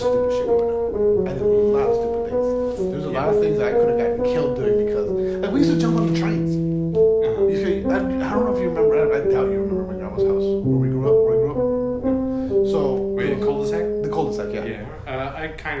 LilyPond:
\new Staff \with { instrumentName = "tuba" } { \time 4/4 \tempo 4 = 130 b4 ais4 gis8 fis8 gis4 | ais4 b4 fis4 gis4 | ais4 b4 gis4 fis4 | e2. a4 |
g4 c'4 b4 a4 | g4 fis4 g4 c4 | a4 b4 c'4 g4~ | g4 gis2. | }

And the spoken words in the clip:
stupid shit growing up. I did a lot of stupid things. There's a lot of things that I could have gotten killed doing because like we used to jump on the trains. Uh-huh. You see, I, I don't know if you remember. I, I doubt you remember my grandma's house where we grew up. Where I grew up. No. So Wait, was- cul-de-sac? the cul-de-sac, yeah. Yeah, uh, I kind